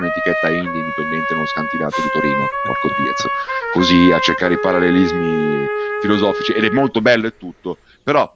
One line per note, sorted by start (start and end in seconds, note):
0.00 0.62 D#5
0.64 1.89 C#5
1.92 2.51 C5
2.51 3.45 C#5
3.47 3.61 C5
3.61 3.77 A#4
3.78 4.41 C5
4.42 6.92 G#4